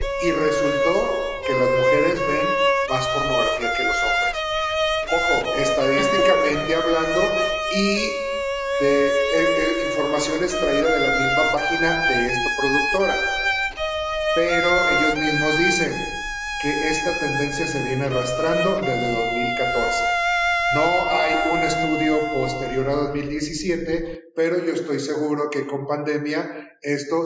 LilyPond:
\new Staff \with { instrumentName = "violin" } { \time 4/4 \tempo 4 = 83 cis''2 c''4 cis''4 | dis''4 f''4 dis''4 f''8 dis''8 | cis''4 dis''2 cis''4~ | cis''2~ cis''8 dis''8 f''4 |
g''4 gis''4 g''4 dis''4 | f''4 g''4 gis''2~ | gis''4 dis''4 f''2~ | f''1 | }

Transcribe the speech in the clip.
Y resultó que las mujeres ven más pornografía que los hombres. Ojo, estadísticamente hablando y de eh, eh, información extraída de la misma página de esta productora. Pero ellos mismos dicen que esta tendencia se viene arrastrando desde 2014. No hay un estudio posterior a 2017, pero yo estoy seguro que con pandemia esto